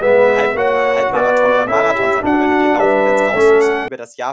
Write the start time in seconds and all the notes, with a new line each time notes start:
0.00 G#3 B3 B4 E5
0.54 A#3 F#4 C#5 F#5
1.11 B3 B4 D5
1.67 C#4 E4 A4 E5
1.94 G4
2.20 D4 F#4 F#5
2.77 G3 B4 E5
3.32 A3 C#4 A4
3.61 F#5